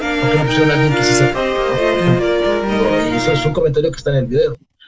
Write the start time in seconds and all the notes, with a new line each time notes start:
0.00 A#3 D4 A#4 F5
0.45 D#4 G5
0.89 D4 F4 F5
1.33 C4 G4 C5 D#5
1.56 A#3
1.76 A3 F4
1.99 F3
2.17 A#3 A#4 D5
2.45 G#3
2.62 G3 D#4
2.68 D#5
2.88 D#3
3.10 A#2 F5